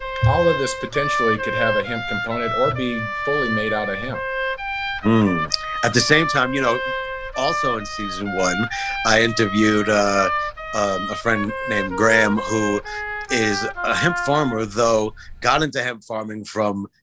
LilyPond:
\new Staff \with { instrumentName = "oboe" } { \time 4/4 \tempo 4 = 131 c''2 d''4 c''4 | f''4 e''4 d''2~ | d''4 c''4 g''4 dis''8 d''8 | dis''4 d''4 c''2 |
d''4 dis''4 f''4 g''4 | dis''2 d''4 dis''4~ | dis''8 cis''8 c''4 ais'4 c''4 | gis'4 g'4 f'2 | }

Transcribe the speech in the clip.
all of this potentially could have a hemp component or be fully made out of hemp mm. at the same time you know also in season one i interviewed uh, um, a friend named graham who is a hemp farmer though got into hemp farming from